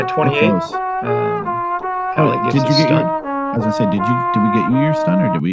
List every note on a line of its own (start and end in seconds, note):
0.00 0.32 F#4
0.32 0.68 E4
0.72 1.06 F#4
1.06 1.42 G#4
1.45 1.81 F4
1.82 2.16 F#4
2.16 2.52 F4
2.55 3.23 D#4
3.23 3.59 C#4
3.60 3.96 D#4
3.99 4.71 F4
4.72 5.40 D#4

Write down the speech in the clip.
at 28, close. Um, Oh, gets did you get your- stun. I was gonna say, did you did we get you your stun or did we